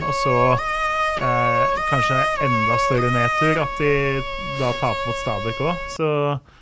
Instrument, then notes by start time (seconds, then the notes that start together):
viola
0.00 C#5
0.58 D#5
1.20 C#5
1.76 D#5
2.36 C#5
2.97 D#5
3.58 C#5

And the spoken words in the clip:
Og så eh, kanskje enda større nedtur at de da taper mot Stabæk òg. Så